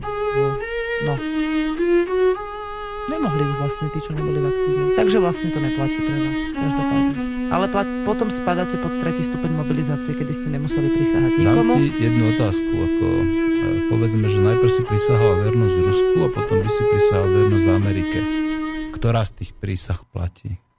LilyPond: \new Staff \with { instrumentName = "viola" } { \time 4/4 \tempo 4 = 101 gis'4 ais'4 dis'4 f'8 fis'8 | gis'2. fis'4~ | fis'4 dis'2 cis'4 | b1~ |
b2 e'2 | dis'4 e'2. | fis'4 gis'4 fis'4. gis'16 a'16 | gis'4 fis'8 e'8 dis'2 | }